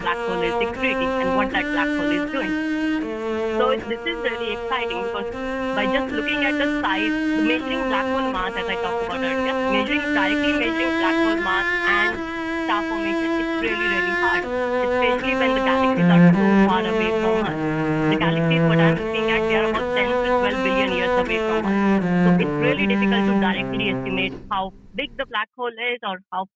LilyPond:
\new Staff \with { instrumentName = "cello" } { \time 4/4 \tempo 4 = 79 ais4 c'4 d'4 dis'4 | a4 ais2 c'4 | d'4 dis'4 c'4 ais4 | c'4 d'4 e'4 f'4 |
e'2 f'4 b4 | c'4 f8 g8 a4 dis4 | e4 a4 b4 c'8 b8 | a8 g8 f8 d8 g4 c4 | }